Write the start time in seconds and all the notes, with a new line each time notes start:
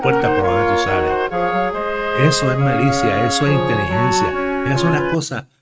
0.00 A#3 C#4 A#4 F#5
0.21 D#4 C5
0.42 F4 C#5 F5
0.85 D#3 F#4 F#5
1.08 C5
1.29 F3 G#4 C#5 F5
1.52 F#3
1.72 G#3 C5 D#5
2.57 C#4 C#5 F5
3.44 F3 G#5
3.87 F#3 F#4 A5
4.29 C#4 G#5
4.72 C#3 F4
4.96 B4